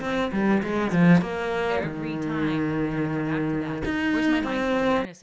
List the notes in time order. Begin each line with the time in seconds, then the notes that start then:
0.00 C4
0.31 G3
0.62 G#3
0.91 F3
1.21 A#3
1.83 D#3
3.85 D#4
4.43 C4